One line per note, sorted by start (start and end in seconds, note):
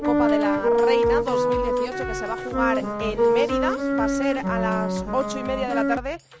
0.00 0.61 D4
0.61 1.24 A#3
1.24 1.87 B3
1.90 2.51 F#4
2.51 2.81 C4
2.81 3.12 G#3
3.16 3.47 A#3
3.47 3.75 C4
3.75 4.38 C#4
4.43 5.05 F#3
5.05 5.67 G#3
5.67 5.97 C#4